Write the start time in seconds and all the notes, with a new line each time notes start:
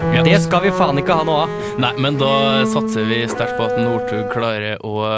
0.00 E3
0.55 F#3
1.11 G#3
2.18 A3
3.34 B3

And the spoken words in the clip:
Ja. Det skal vi faen ikke ha noe av! Nei, men da satser vi sterkt på at Northug klarer å